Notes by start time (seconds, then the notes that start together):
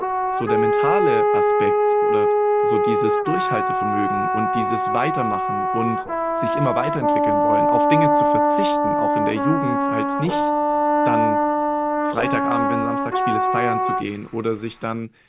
0.00 F#4
0.46 G#4
3.25 F#4
6.08 E4
7.00 D4
9.33 C#4
10.29 D4
12.21 C#4
13.11 F#4